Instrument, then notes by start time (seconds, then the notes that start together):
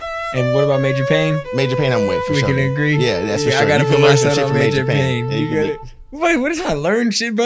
violin
0.00 E5
0.35 D5
0.72 C#5
1.44 B4
2.91 A4